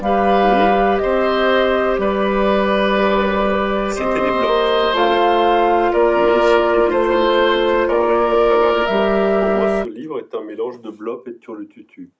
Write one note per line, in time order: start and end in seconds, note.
0.00 0.98 G3
0.00 4.93 G4
0.00 1.02 B4
0.00 0.97 F5
0.97 2.00 C5
0.97 1.95 D#5
1.03 1.98 C4
1.98 3.94 G3
1.98 3.95 B4
1.98 3.96 D5
3.95 4.45 C4
3.95 5.92 C5
3.95 4.94 D#5
4.46 4.92 A#3
4.92 5.91 A3
4.92 8.87 F4
4.92 5.92 F5
5.92 6.90 A#3
5.92 6.90 A#4
5.92 6.91 D5
6.90 7.89 A3
6.90 7.87 C5
6.90 7.90 C5
7.87 8.87 A#3
7.87 9.84 A#4
7.87 8.86 D5
8.86 9.85 G3
8.86 9.85 G4
8.86 9.84 E5